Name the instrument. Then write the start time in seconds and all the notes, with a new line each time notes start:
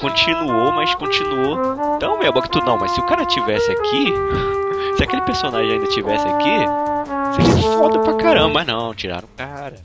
trombone
0.00 E4
0.48 F4
1.02 G4
1.52 C4
1.76 D4
2.00 E4
2.50 F4
3.54 A#4
3.79 G#4
4.04 G4
5.07 F#4
5.52 G4
6.05 D4
7.06 C#4
7.57 A3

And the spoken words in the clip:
continuou, mas continuou. Então, meu, que tu não, mas se o cara tivesse aqui, se aquele personagem ainda tivesse aqui, seria foda pra caramba, mas não, tiraram o cara.